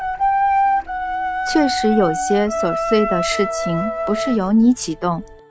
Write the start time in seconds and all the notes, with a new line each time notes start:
0.00 F#5
0.18 G5
0.86 F#5
2.46 E5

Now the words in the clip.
确实有些琐碎的事情不是由你启动，